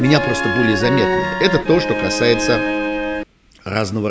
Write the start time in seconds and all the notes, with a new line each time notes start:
0.00 C#3 F4 C#5 G#5
0.79 F#3 F#4 A#5
1.20 F4
1.62 G#3 D#4 C5 G#5